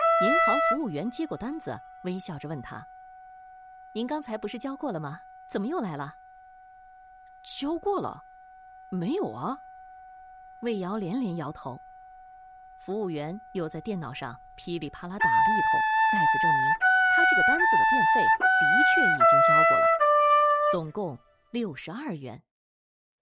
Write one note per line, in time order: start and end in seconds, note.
0.00 0.78 E5
0.78 15.18 F#5
15.20 16.80 A5
16.80 17.58 F#5
17.58 18.38 A5
18.40 19.19 F#5
19.19 19.99 E5
19.99 20.79 D5